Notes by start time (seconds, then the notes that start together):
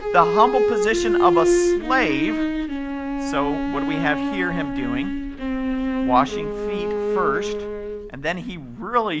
0.00 G#4
0.91 F4
1.81 D#4
2.68 C#4
5.39 C4
6.28 G#3